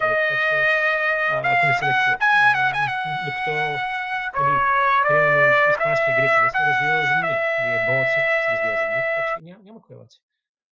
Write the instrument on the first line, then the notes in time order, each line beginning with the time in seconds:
trumpet
0.00 D#5
1.43 F5
1.81 F#5
2.19 G#5
2.54 F#5
2.73 G#5
2.87 F#5
4.33 C#5
5.04 D5
5.79 E5
6.53 F#5
7.22 E5